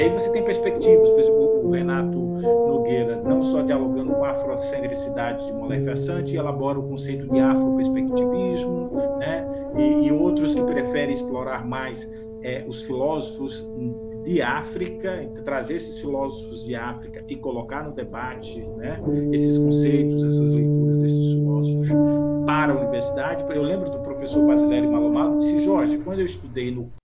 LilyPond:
\new Staff \with { instrumentName = "tuba" } { \time 4/4 \tempo 4 = 74 ais4 a4 f4 ais4 | c'4 cis'2 cis4~ | cis4 c'4 b4 cis'4 | d'4 b4 a2~ |
a1~ | a2.~ a8 d8~ | d2. d'4 | cis'2 d'2 | }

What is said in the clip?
aí você tem perspectivas, por exemplo, o Renato Nogueira, não só dialogando com a afrocentricidade de Molefe Assante, elabora o conceito de afroperspectivismo, né? e, e outros que preferem explorar mais é, os filósofos de África, trazer esses filósofos de África e colocar no debate né, esses conceitos, essas leituras desses filósofos para a universidade. Eu lembro do professor Basileiro Malomalo, disse, Jorge, quando eu estudei no